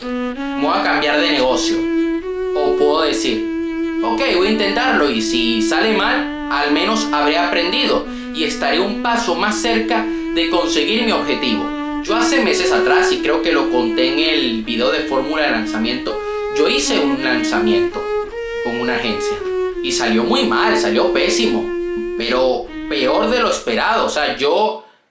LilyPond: \new Staff \with { instrumentName = "viola" } { \time 4/4 \tempo 4 = 82 b8 cis'8 d'4 e'4 fis'4 | e'2 d'4 e'4 | d'2. b4~ | b4 e'2 d'4~ |
d'8 e'8 fis'4 e'2 | dis'2 gis'4 cis'8 dis'8 | f'8 gis'8 ais'4 gis'8 fis'8 f'4~ | f'2. dis'4 | }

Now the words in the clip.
me voy a cambiar de negocio. O puedo decir, ok, voy a intentarlo y si sale mal, al menos habré aprendido y estaré un paso más cerca de conseguir mi objetivo. Yo hace meses atrás, y creo que lo conté en el video de fórmula de lanzamiento, yo hice un lanzamiento con una agencia y salió muy mal, salió pésimo. Pero peor de lo esperado. O sea, yo